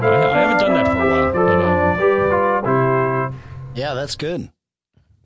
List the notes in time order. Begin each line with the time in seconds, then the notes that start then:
0.00 A3 E4 C5 F5
0.32 B3 D4 D5
0.65 C4 E4 E5
0.99 G4 C5
1.33 F3 A4 D5
1.65 D4
1.97 G3 G4 B4
2.30 F4
2.62 C3 E4 G4 C5